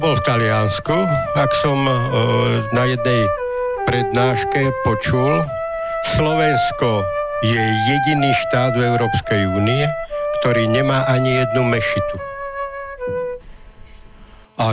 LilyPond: \new Staff \with { instrumentName = "flute" } { \time 4/4 \tempo 4 = 143 d''2 e''4 d''4 | cis''4 b'4 cis''4 d''4 | b'4 g'2 c''4 | d''4 e''2 f''4 |
d''2 g''4. f''8 | e''4 f''8 g''8 e''2 | d''2 e''2 | d''4 cis''2 b'4 | }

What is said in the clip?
bol v Taliansku, tak som e, na jednej prednáške počul, Slovensko je jediný štát v Európskej únie, ktorý nemá ani jednu mešitu. A